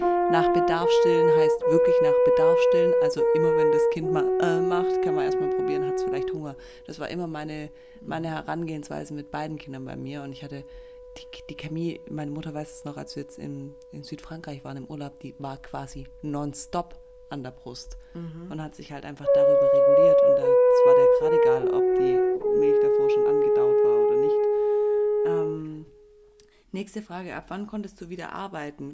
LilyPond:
\new Staff \with { instrumentName = "horn" } { \time 4/4 \tempo 4 = 75 f'4 ais'4 b'2 | ais'4 fis'2. | b'1~ | b'1~ |
b'1~ | b'1 | cis''4. b'4 ais'8 fis'4 | gis'1 | }